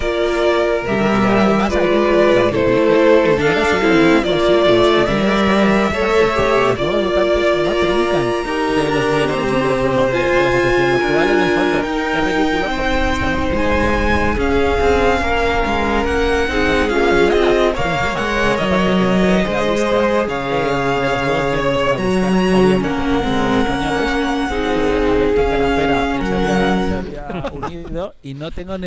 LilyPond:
<<
  \new Staff \with { instrumentName = "violin" } { \time 4/4 \tempo 4 = 71 d''4 e''4 d''4 c''4 | f''4 d''4 e''2 | d''4 ais''2. | gis''2 g''2 |
gis''4 f''2 fis''4 | f''8 dis''8 f''8 fis''8 dis''2 | f''4. cis''8 ais''4 fis''4~ | fis''2 f''4 fis''4 | }
  \new Staff \with { instrumentName = "violin" } { \time 4/4 ais'2 b'4 a'4~ | a'4 d''2 cis''4 | d''2 ais'4 c''4~ | c''4 ais'2 c''4~ |
c''4 gis'4 ais'4. gis'8~ | gis'4 cis''2 c''4 | cis''2. ais'4~ | ais'4 gis'2 ais'4 | }
  \new Staff \with { instrumentName = "viola" } { \time 4/4 f'4 g'4 f'4 e'4 | d'8 e'8 f'4 ais'4 a'8 g'8 | f'2 g'2 | f'2 dis'2~ |
dis'4 cis'2~ cis'8 dis'8 | f'4 ais'2 gis'4~ | gis'2 fis'4 cis'8 c'8 | cis'4 dis'4 cis'2 | }
  \new Staff \with { instrumentName = "cello" } { \time 4/4 ais4 g4 gis4 a4 | d'8 c'8 ais8 a8 g4 a4 | ais2 dis'8 d'8 c'4 | f'4 d'4 dis'4 c'4 |
gis4 cis'8 c'8 ais8 gis8 ais8 c'8 | cis'8 c'8 ais8 gis8 fis4 gis4 | cis2 fis4 ais8 gis8 | ais4 c'4 cis'4 fis4 | }
>>